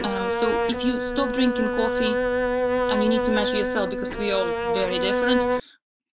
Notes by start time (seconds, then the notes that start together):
0.00 A#3
0.72 B3
4.14 A#3
4.88 B3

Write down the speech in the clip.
Um, so if you stop drinking coffee, and you need to measure yourself because we're all very different.